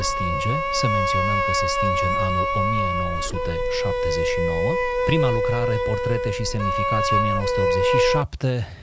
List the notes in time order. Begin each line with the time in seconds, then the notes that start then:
0.00 C#5
3.32 B4
6.59 C#5
7.40 B4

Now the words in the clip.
stinge, să menționăm că se stinge în anul 1979. Prima lucrare, Portrete și semnificații 1987,